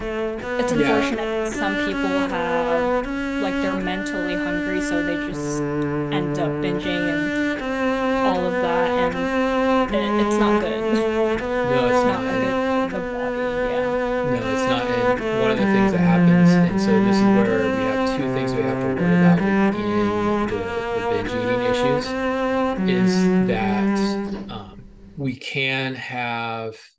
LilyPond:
\new Staff \with { instrumentName = "cello" } { \time 4/4 \tempo 4 = 79 a8 b8 cis'8 a8 d'8 cis'8 b4 | cis'4 d'2 d4~ | d4 d'4 c'4 b4 | c'4 gis4 a4 b4 |
c'4 b2 c'8 b8 | a8 g8 f4 g4 c'4 | c4 f8 g8 gis4 ais4 | b4 c'4 fis4 g4 | }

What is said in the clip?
it's unfortunate yeah. some people have like they're mentally hungry so they just end up binging and all of that and it, it's not good no it's not, not good for the body yeah no, it's not. And one of the things that happens, and so this is where we have two things we have to worry about within the the binge eating issues, is that um, we can have